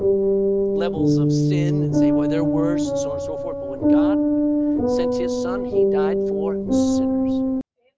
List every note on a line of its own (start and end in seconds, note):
0.00 0.95 G3
0.96 1.91 D3
1.93 2.84 D4
2.84 3.79 C#4
3.81 4.77 D4
4.78 5.71 B3
5.71 6.66 G3
6.68 7.61 C4